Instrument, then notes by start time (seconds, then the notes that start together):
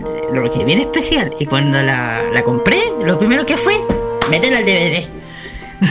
bassoon
0.00 D#3
1.44 D#4
2.15 A#3
2.84 D#3
3.54 A#3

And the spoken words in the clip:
lo que bien especial. Y cuando la, la compré, lo primero que fue meterla al DVD.